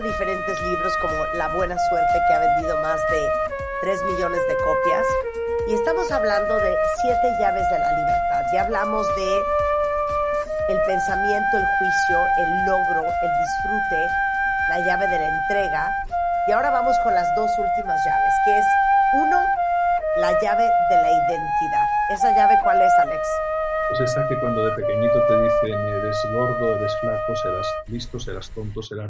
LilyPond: \new Staff \with { instrumentName = "flute" } { \time 4/4 \tempo 4 = 69 dis''2 f''4 dis''4 | cis''4 c''4 ais'4 dis''4 | f''2 d''2 | dis''8 g''2~ g''8 f''8 g''8~ |
g''2~ g''8 f''4.~ | f''8 g''2 f''8 dis''8 f''8~ | f''8 gis''4 g''8 f''8 dis''4.~ | dis''8 d''4 dis''2~ dis''8 | }